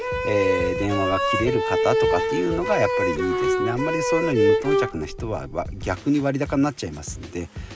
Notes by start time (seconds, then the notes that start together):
0.00 B4
0.89 C#5
1.45 A4
2.61 B4
3.17 F#4
3.77 B4
4.33 A4
4.64 G4